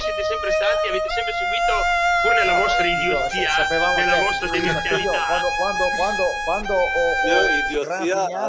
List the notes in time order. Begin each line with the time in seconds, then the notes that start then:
0.00 D#5
1.09 F5
3.30 G5
4.40 G#5
6.64 G5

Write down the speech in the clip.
siete sempre stati, avete sempre seguito pur nella no, vostra idiozia, sapevamo, nella cioè, vostra demenzialità. Quando, quando, quando, quando ho, ho idiozia,